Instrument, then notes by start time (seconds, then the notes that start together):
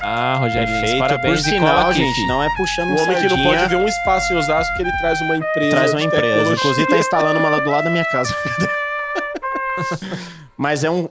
trumpet
0.00 F5
1.43 G5
1.99 A#5
2.56 G#5
3.14 G5
3.68 F5
4.83 G5
5.41 D#5
6.00 D5
6.57 C5
7.12 D5
7.68 E5
8.24 D5
9.42 C5